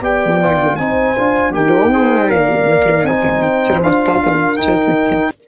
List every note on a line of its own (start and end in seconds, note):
0.00 0.76 B3
0.00 0.39 G4
0.00 0.78 D5
0.00 0.75 G5
0.42 0.78 F4
0.75 1.15 C4
0.75 1.16 D#4
0.75 1.53 C5
0.75 1.51 G#5
1.17 1.56 D4
1.17 1.52 F4
1.52 2.29 D#4
1.52 1.90 G4
1.52 1.91 A#4
1.52 2.29 G5
1.92 2.27 G#4
1.92 2.31 C5
2.27 3.03 A#3
2.27 3.03 A#4
2.27 3.07 D5
2.27 3.05 F5
3.03 3.79 C4
3.03 3.82 D#4
3.03 4.21 C5
3.03 3.42 G#5
3.42 3.80 G5
3.82 4.57 D4
3.82 4.57 F4
3.82 4.56 F5
4.22 5.31 A#4
4.56 5.31 D#4
4.56 5.31 G5